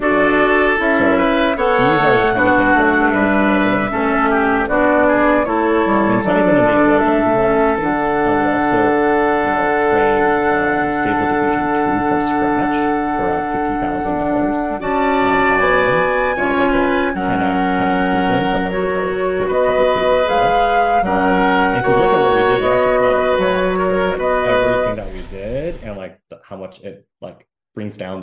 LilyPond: <<
  \new Staff \with { instrumentName = "flute" } { \time 4/4 \tempo 4 = 77 d''4 e''4 fis''2 | e''2 d''4 cis''4 | d''4 e''4 fis''2~ | fis''1~ |
fis''2. a''4 | gis''2 fis''2 | cis''4 dis''4 f''4 fis''4~ | fis''4 dis''4 cis''4 dis''4 | }
  \new Staff \with { instrumentName = "oboe" } { \time 4/4 a'4. b'8 cis''4 fis'4 | b'4 a'8 g'8 fis'8 gis'8 a'4~ | a'1~ | a'1~ |
a'2. d''4~ | d''4 cis''8 b'8 ais'2~ | ais'4 b'2 ais'4 | cis''4. b'4 ais'8 b'4 | }
  \new Staff \with { instrumentName = "clarinet" } { \time 4/4 fis'4 e'4 a'4 d'4~ | d'4 cis'4 d'4 e'4 | d'4. cis'8 d'2~ | d'1~ |
d'2. fis'4~ | fis'4 f'4 cis'2 | fis'2 gis'4 cis'4 | fis'1 | }
  \new Staff \with { instrumentName = "bassoon" } { \time 4/4 d'4 cis'4 b8 a8 b8 a8 | g4 a4 b4 a8 g8 | fis8 d8 a4 d2~ | d1~ |
d2 d'4 cis'4 | b4 cis'4 fis2~ | fis4 b4 gis4 fis4 | ais4 b4 fis4 b4 | }
>>